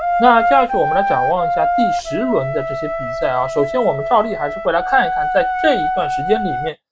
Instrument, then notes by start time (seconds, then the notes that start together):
flute
0.00 F5
0.68 G5
1.35 F5
2.04 E5
4.69 F#5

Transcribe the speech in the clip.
那接下去我们来展望一下第十轮的这些比赛啊。首先我们照例还是会来看一看，在这一段时间里面。